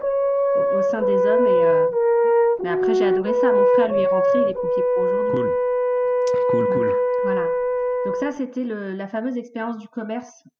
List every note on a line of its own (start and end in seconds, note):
0.00 0.97 C#5
0.98 1.92 B4
1.92 2.57 A#4
2.59 3.23 F#4
3.25 3.88 B4
3.88 4.52 C#5
4.54 8.38 B4